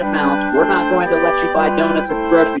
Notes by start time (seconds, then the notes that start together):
0.00 G3 D4 B4 G5
0.53 A3 C5
1.02 B3 G4 D5
1.54 G3 F4 B4
2.05 A3 E4 C5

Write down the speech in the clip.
amount, we're not going to let you buy donuts at the grocery